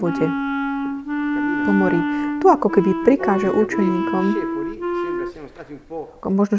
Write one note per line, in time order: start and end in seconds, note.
0.00 1.04 C#4
1.04 2.63 D4
2.64 3.15 E4
3.15 3.68 F#4
3.68 4.74 E4
4.78 5.31 F4